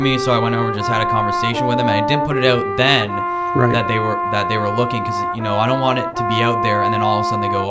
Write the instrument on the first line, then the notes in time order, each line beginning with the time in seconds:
trombone
0.00 G4
0.78 F4
1.53 D4
2.29 G4
3.07 F4
5.38 E4
6.15 F4